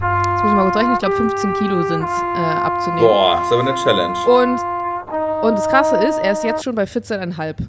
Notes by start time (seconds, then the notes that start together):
0.00 F4
1.02 G4
2.00 F4
5.11 D#4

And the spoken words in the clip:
Jetzt muss ich mal kurz rechnen, ich glaube 15 Kilo sind äh, abzunehmen. Boah, ist aber eine Challenge. Und Und das Krasse ist, er ist jetzt schon bei 14,5.